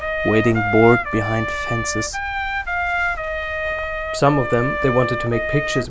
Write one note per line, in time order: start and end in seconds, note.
0.00 0.53 D#5
0.54 1.05 F5
1.05 2.11 D5
2.12 2.65 G5
2.66 3.16 F5
3.16 4.23 D#5
4.24 5.30 D5
5.31 5.84 D#5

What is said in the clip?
waiting bored behind fences. Some of them, they wanted to make pictures